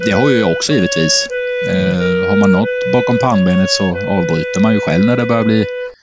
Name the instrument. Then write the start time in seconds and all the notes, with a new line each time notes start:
clarinet
0.00 B4
0.68 C#5
1.29 B4
1.97 A#4
2.62 B4
3.30 C#5
3.93 B4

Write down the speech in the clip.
Det har ju jag också givetvis. Eh, har man något bakom pannbenet så avbryter man ju själv när det börjar bli